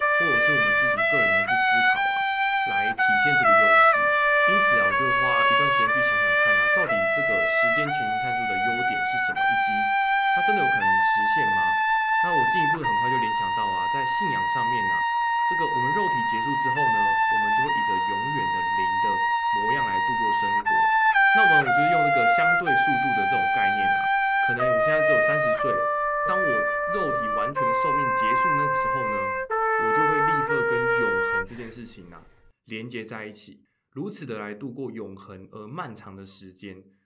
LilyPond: \new Staff \with { instrumentName = "trumpet" } { \time 4/4 \tempo 4 = 61 d''4 e''8 fis''8 g''4 fis''8 e''8 | d''4 cis''4 d''4 e''4 | fis''4. g''4. a''4~ | a''4 ais''2.~ |
ais''4 a''4 ais''2~ | ais''4 a''8 g''8 f''4 g''4~ | g''4 dis''4 d''2 | c''2 a'4 ais'4 | }